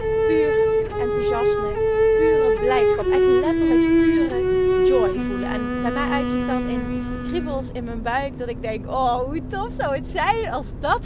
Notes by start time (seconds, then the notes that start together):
0.00 A4
0.90 G#4
1.75 A4
2.56 G#4
3.01 F#4
3.43 E4
4.30 F#4
5.14 B3